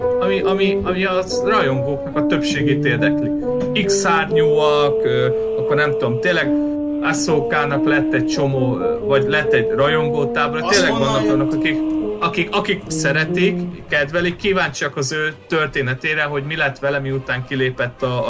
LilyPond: \new Staff \with { instrumentName = "tuba" } { \time 4/4 \tempo 4 = 140 b4 g4 fis4 b4 | cis'4 d'4 d4 d'4 | b4 g4 a2~ | a2. d'4~ |
d'4 ais4 dis'4. cis'8 | c'8 ais8 gis4 a4 ais4~ | ais4 c'8 cis'8 dis'2 | gis2 dis4 f4 | }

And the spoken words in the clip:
ami, ami, ami a rajongóknak a többségét érdekli. X-szárnyúak, ö, akkor nem tudom, tényleg Ahsokának lett egy csomó, vagy lett egy rajongótábor, Az tényleg vannak jött? olyanok, akik, akik, akik szeretik, kedvelik, kíváncsiak az ő történetére, hogy mi lett vele, miután kilépett a,